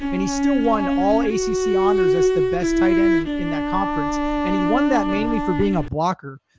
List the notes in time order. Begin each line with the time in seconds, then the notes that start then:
0.00 C#4
1.30 F#4
2.61 E4
3.25 D4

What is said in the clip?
And he still won all ACC honors as the best tight end in, in that conference. And he won Hmm. that mainly for being a blocker.